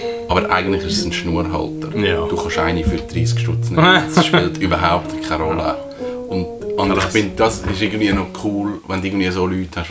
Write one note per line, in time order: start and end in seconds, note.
0.00 0.31 A#3
0.32 0.63 G#3
0.64 0.95 G3
0.97 1.26 F3
1.26 1.88 D#3
1.92 2.52 G#3
2.52 3.12 A#3
3.12 3.75 A#2
3.78 5.03 D#3
5.03 5.65 D#4
5.65 5.96 C#4
5.98 6.28 B3
6.28 6.59 A#3
6.60 6.91 G#3
6.92 8.78 F#3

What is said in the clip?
Aber eigentlich ist es ein Schnurhalter. Ja. Du kannst eine für 30 Stutz nehmen. Das spielt überhaupt keine Rolle. Und, und ich finde, das ist irgendwie noch cool, wenn du irgendwie so Leute hast,